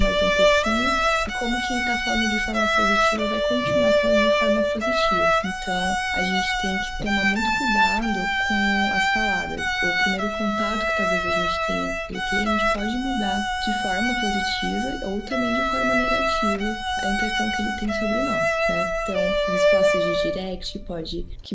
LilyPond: \new Staff \with { instrumentName = "violin" } { \time 4/4 \tempo 4 = 94 d''4 e''4 fis''2 | e''4 d''2~ d''8 e''8~ | e''8 fis''2~ fis''8 g''8 a''8~ | a''8 g''2~ g''8 fis''4 |
e''2. fis''8 e''8 | fis''1 | e''2 fis''2 | e''2 d''2 | }